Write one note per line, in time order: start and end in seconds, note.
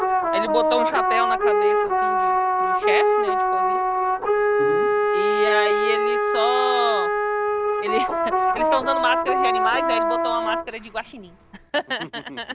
0.00 0.23 F#4
0.23 0.46 E4
0.46 0.93 D#4
0.94 1.40 F#4
1.40 1.86 G#4
1.89 2.82 F#4
2.82 3.26 G#4
3.26 4.20 F#4
4.25 7.86 G#4
7.86 8.09 F#4
8.10 8.31 E4
8.31 8.54 F#4
8.57 8.81 D#4
8.81 9.26 E4
9.26 9.72 F#4
9.72 10.66 E4